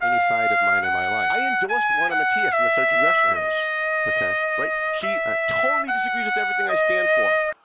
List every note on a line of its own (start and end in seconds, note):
0.00 0.82 F5
0.82 1.66 F#5
1.68 2.09 G#5
2.10 2.52 F#5
2.52 3.34 E5
3.34 5.01 D#5
5.02 5.85 E5
5.87 6.68 F#5
6.68 7.52 D#5